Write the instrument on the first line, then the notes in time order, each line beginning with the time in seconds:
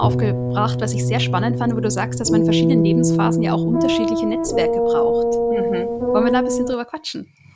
tuba
0.01 B2
2.25 E3
3.73 E4
4.51 A#3
6.00 B3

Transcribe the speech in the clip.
aufgebracht, was ich sehr spannend fand, wo du sagst, dass man in verschiedenen Lebensphasen ja auch unterschiedliche Netzwerke braucht. Mhm. Wollen wir da ein bisschen drüber quatschen?